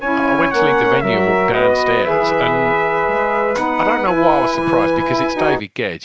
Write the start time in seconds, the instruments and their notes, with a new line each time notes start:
0.00 bassoon C#4, saxophone E4, flute C#5, trumpet G#5
0.51 bassoon A#3, saxophone C#4, trumpet F#5
1.00 bassoon F#3, saxophone F#4, flute A#4, trumpet E5
1.53 bassoon B3, flute B4, trumpet D#5
2.03 bassoon E3, saxophone G#4, trumpet E5
3.07 bassoon G#3
3.54 bassoon B3, saxophone D#4, trumpet F#5
4.06 bassoon E4, saxophone E4, trumpet G#5
4.58 bassoon E3
5.06 bassoon E4
5.34 bassoon D#4, saxophone F#4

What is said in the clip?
I went to leave the venue and walked downstairs, and I don't know why I was surprised because it's David Gedge.